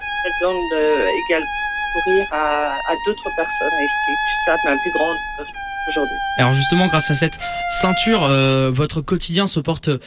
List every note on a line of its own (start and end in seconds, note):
0.00 0.46 G#5
0.48 1.39 A#5
1.39 2.31 G#5
2.32 3.23 A#5
3.23 5.53 G#5
5.53 7.38 G5
7.39 8.32 F5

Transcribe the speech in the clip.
elle donne euh, également sourire à, à d'autres personnes, et c'est ça ma plus grande aujourd'hui. Alors justement, grâce à cette ceinture, euh, votre quotidien se porte